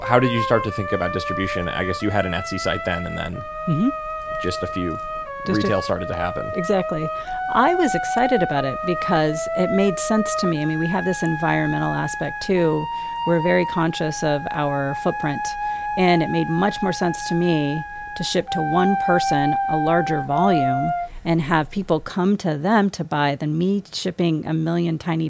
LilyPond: \new Staff \with { instrumentName = "flute" } { \time 4/4 \tempo 4 = 91 c''4 d''2 e''4~ | e''4 dis''2. | cis''4 dis''2 fis''4~ | fis''4 dis''4 e''4 dis''4 |
gis''2. ais''4~ | ais''4 gis''2.~ | gis''1 | g''2~ g''8. f''4~ f''16 | }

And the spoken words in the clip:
how did you start to think about distribution? I guess you had an Etsy site then, and then just a few Mm-hmm. Just retail started to happen. Exactly. I was excited about it because it made sense to me. I mean, we have this environmental aspect too. We're very conscious of our footprint, and it made much more sense to me to ship to one person a larger volume and have people come to them to buy than me shipping a million tiny